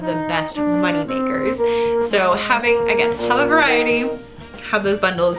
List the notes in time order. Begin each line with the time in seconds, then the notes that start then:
0.00 D#4
0.55 D4
1.07 C4
1.57 A#3
2.09 G#3
2.64 A#3
3.16 A#2
3.64 D#3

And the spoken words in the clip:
the best money makers. So having, again, have a variety, have those bundles